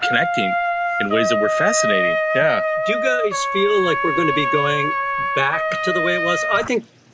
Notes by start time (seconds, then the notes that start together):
0.00 F5
1.10 D#5
3.30 C#5
5.52 D#5